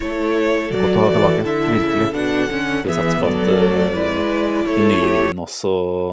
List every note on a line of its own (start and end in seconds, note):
0.00 0.69 A3
0.00 0.71 E4
0.00 2.85 A4
0.00 0.71 C#5
0.69 1.05 F#3
0.69 1.42 F#4
0.69 1.43 D5
1.09 1.43 E3
1.42 1.79 D3
1.42 2.13 E4
1.42 2.13 E5
1.79 2.13 C#3
2.13 2.49 B2
2.13 2.48 D4
2.13 2.85 F#5
2.49 2.85 D3
2.49 2.84 C#4
2.84 3.21 E3
2.84 3.55 B3
2.84 3.21 G#4
2.84 3.23 E5
3.21 3.92 F#3
3.21 3.92 A4
3.21 4.65 D5
3.58 3.93 A3
3.93 4.65 G#3
3.93 5.32 E4
3.93 4.64 B4
4.65 5.32 A3
4.65 5.01 A4
4.65 5.32 C#5
5.01 5.32 G4